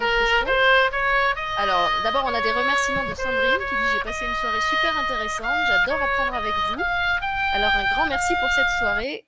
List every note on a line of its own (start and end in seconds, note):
0.00 0.45 A#4
0.46 0.91 C5
0.91 1.35 C#5
1.35 2.25 D#5
2.25 3.15 C#5
3.17 3.59 C5
3.59 4.04 C#5
4.06 5.41 D#5
5.42 5.87 F5
5.89 6.32 C#5
6.32 6.77 D#5
6.77 7.21 F5
7.21 8.11 G5
8.11 9.01 F5